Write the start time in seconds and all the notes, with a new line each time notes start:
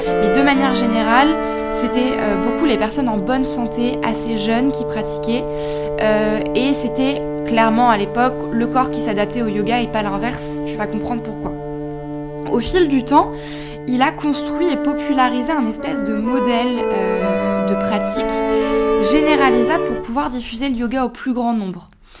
0.00 F3 D4 A4 F5
0.52 G3 A#4 E5
0.98 A3 A4
1.93 C#4
2.88 D3 D4 F#5
14.30 D4
15.77 C#4
16.22 B3 B4
16.74 A3
17.17 G3 E5
18.13 A3 C#4 A4
18.60 D5
19.08 D3 F#4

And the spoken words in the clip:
Mais de manière générale, c'était euh, beaucoup les personnes en bonne santé, assez jeunes, qui pratiquaient. Euh, et c'était clairement à l'époque le corps qui s'adaptait au yoga et pas l'inverse. Tu vas comprendre pourquoi. Au fil du temps, il a construit et popularisé un espèce de modèle de pratique généralisable pour pouvoir diffuser le yoga au plus grand nombre.